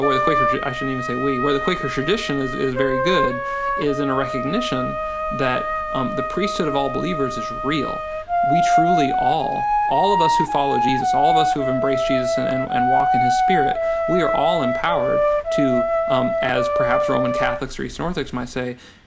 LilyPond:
\new Staff \with { instrumentName = "flute" } { \time 4/4 \tempo 4 = 109 d''4 dis''2.~ | dis''4 c''4 cis''4 dis''4~ | dis''1~ | dis''2. f''4~ |
f''8 fis''8 gis''4 ais''4 gis''4 | fis''4 e''2 fis''4~ | fis''4 e''2 d''4 | e''2 d''2 | }